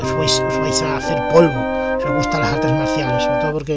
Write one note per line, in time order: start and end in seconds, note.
0.00 0.51 C3
0.00 1.01 D#4
0.00 1.03 G4
0.00 0.97 C5
0.51 1.01 C4
0.97 1.52 B3
0.97 1.51 D4
0.97 1.98 G5
1.04 1.52 D5
1.52 2.03 C4
1.52 2.01 D#4
1.52 2.28 C5
2.01 2.54 D4
2.01 2.51 F4
2.01 2.54 F5
2.29 2.77 A#4
2.52 3.02 D#4
2.52 3.03 D#4
2.52 3.53 G5
2.77 3.02 C5
3.03 3.53 B3
3.03 3.53 D4
3.03 3.53 D5